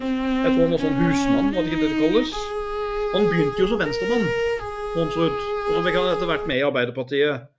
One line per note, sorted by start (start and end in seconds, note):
0.00 0.75 C4
0.79 1.52 C#4
1.52 2.29 D#4
2.31 3.85 G#4
3.85 4.59 A#4
4.59 6.51 G#4